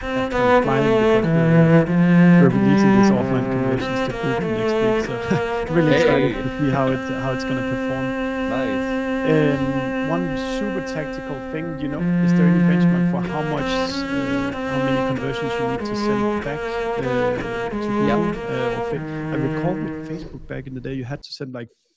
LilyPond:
\new Staff \with { instrumentName = "cello" } { \time 4/4 \tempo 4 = 95 c'8 b8 a4 e4 f4 | g4 c4 c'8 ais8 a4 | ais4 b4 c'2~ | c'1~ |
c'2. f4~ | f4 ais8 c'8 cis'4 c'4 | ais4 gis4 ais4 b8 ais8 | gis4 ais4 dis2 | }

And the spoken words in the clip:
Yeah, I'm smiling because we're we're releasing this offline conversions to Google next week. So really excited Hey. to see how it's how it's going to perform. Nice. Um, one super tactical thing, you know, is there any benchmark for how much, uh, how many conversions you need to send back uh, to Yeah. Google? Uh, or I recall with Facebook back in the day, you had to send like